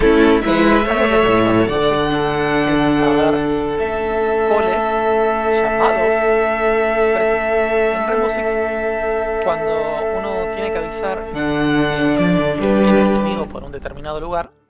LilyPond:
<<
  \new Staff \with { instrumentName = "violin" } { \time 4/4 \tempo 4 = 143 a'4 e''2. | fis''1~ | fis''4 e''2.~ | e''1~ |
e''1~ | e''1~ | e''2. fis''4~ | fis''4 d''4 b'2 | }
  \new Staff \with { instrumentName = "violin" } { \time 4/4 e'4 b'4 cis''2 | d''4 a'2.~ | a'1~ | a'1~ |
a'1~ | a'1~ | a'1~ | a'2 g'2 | }
  \new Staff \with { instrumentName = "viola" } { \time 4/4 cis'4 e'4 a'2~ | a'4 d'2.~ | d'4 cis'2.~ | cis'1~ |
cis'1~ | cis'1~ | cis'2. d'4~ | d'1 | }
  \new Staff \with { instrumentName = "cello" } { \time 4/4 a4 gis4 a4 a,4 | d1~ | d4 a2.~ | a1~ |
a1~ | a1~ | a2. d4~ | d4 f8 d8 g2 | }
>>